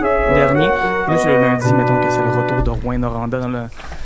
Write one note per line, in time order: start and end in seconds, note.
0.00 0.27 C#4
0.00 0.53 G#4
0.00 0.80 C#5
0.00 0.55 E5
0.28 0.55 B3
0.53 0.81 A#3
0.53 1.60 F#4
0.53 1.08 F#5
0.80 1.08 F#3
0.80 1.07 A#4
1.08 1.62 B3
1.08 1.61 B4
1.08 1.60 D#5
1.60 2.69 B2
1.60 2.69 D4
1.60 2.68 F#4
1.60 2.66 B4